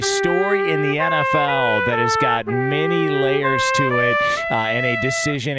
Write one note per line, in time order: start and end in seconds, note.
0.01 0.98 G4
0.98 1.47 C5
1.47 1.91 B4
1.91 2.40 A4
2.46 3.43 G4
3.43 3.90 C5
3.90 4.36 D5
4.36 5.33 E5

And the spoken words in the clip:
story in the NFL that has got many layers to it uh, and a decision,